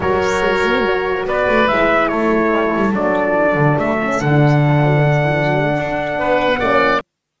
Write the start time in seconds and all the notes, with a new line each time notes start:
0.00 F#3 F#4 A#4 C#5
1.25 B3 B4 D5
1.48 A3
1.67 G#3 E4 E5
2.08 A3 A4 C#5
2.76 G3
2.92 F#3 D4 D5
3.54 D3
3.78 A3 E5
4.00 C#4
4.20 D3 D4 F#5
5.77 D4
6.18 B3 B4
6.59 A#3 C#4 D5